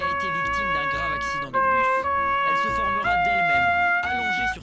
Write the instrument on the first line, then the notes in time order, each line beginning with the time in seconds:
trumpet
0.00 C#5
1.53 C5
2.03 C#5
3.03 F5
4.03 F#5